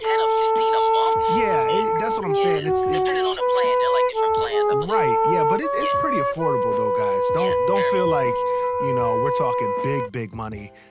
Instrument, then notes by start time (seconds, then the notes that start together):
saxophone
0.00 A4
2.22 G4
2.59 F#4
3.37 B4
4.11 A4
4.47 G#4
4.88 A4
5.59 C#5
6.36 B4